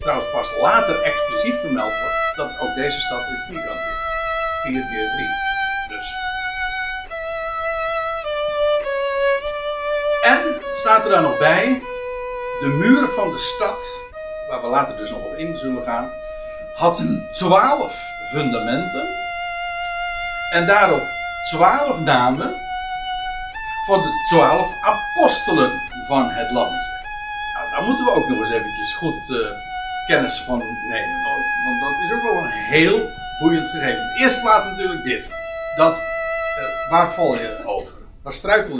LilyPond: \new Staff \with { instrumentName = "violin" } { \time 4/4 \tempo 4 = 51 d''4. e''8 fis''4 e''4 | g''4 fis''4 e''4 d''8 cis''8 | d''4 cis''4 b'2 | dis''2. f''4~ |
f''2. fis''4 | a''4 gis''4 fis''4 gis''4~ | gis''4 fis''4 gis''2 | fis''2 e''2 | }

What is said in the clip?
trouwens pas later expliciet vermeld wordt, dat ook deze stad in het vierkant ligt. 4 keer 3. Dus. En staat er dan nog bij, de muur van de stad, waar we later dus nog op in zullen gaan, had twaalf fundamenten. En daarop twaalf namen van de twaalf apostelen van het lammetje. Nou, daar moeten we ook nog eens eventjes goed uh, kennis van nemen. Want dat is ook wel een heel boeiend gegeven. In de eerste plaats natuurlijk dit. Dat, uh, waar val je over? Waar struikel